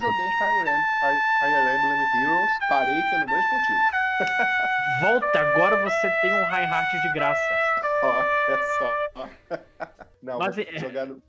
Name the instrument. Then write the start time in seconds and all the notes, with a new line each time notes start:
trumpet
0.00 A#5
0.65 A5
2.60 G5
3.27 A5
3.92 F#5
5.21 D5
5.85 E5
6.50 F#5
7.17 E5
7.82 D5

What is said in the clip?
joguei Fire Emblem, Fire Emblem Heroes, parei pelo mesmo motivo. Volta, agora você tem um Reinhardt de graça. Olha só. Não, Mas mas é- jogar no...